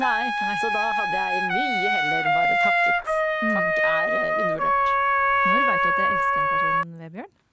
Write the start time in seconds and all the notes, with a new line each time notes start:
0.00 G#5
1.49 F#5
2.24 F5
3.06 D#5
4.58 C#5